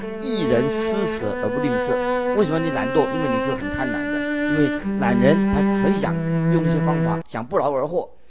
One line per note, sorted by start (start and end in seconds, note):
0.00 1.20 A3
1.20 2.39 B3
2.39 3.59 C4
3.60 4.80 D4
4.82 6.02 G3
6.03 7.22 E3